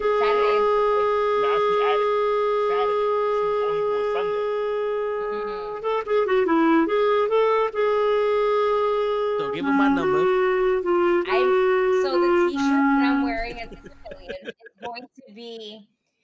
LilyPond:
\new Staff \with { instrumentName = "clarinet" } { \time 4/4 \tempo 4 = 144 gis'1~ | gis'1~ | gis'1~ | gis'2 a'8 gis'8 fis'8 e'8~ |
e'8 gis'4 a'4 gis'4.~ | gis'2. cis'4 | fis'2 f'4 fis'4~ | fis'4 f'4 cis'2 | }